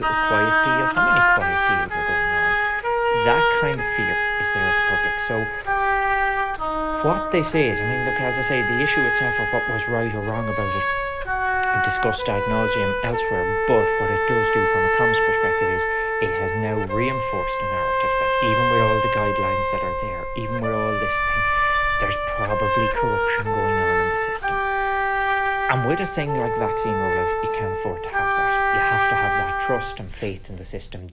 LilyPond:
\new Staff \with { instrumentName = "oboe" } { \time 4/4 \tempo 4 = 64 dis'4 f'8 g'8 gis'4 ais'4 | gis'2 g'4 dis'4 | gis'2. cis''4 | fis'4 b'4 a'2~ |
a'2 c''2~ | c''2 d''2 | c''8 ais'8 a'4 g'2 | a'2 g'2 | }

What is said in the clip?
little quiet deal. How many quiet deals are going on? That kind of fear is there at the public. So what they say is, I mean, look, as I say, the issue itself or what was right or wrong about it discussed ad nauseum elsewhere, but what it does do from a comms perspective is it has now reinforced a narrative that even with all the guidelines that are there, even with all this thing, there's probably corruption going on in the system. And with a thing like vaccine rollout, you can't afford to have that. You have to have that trust and faith in the system.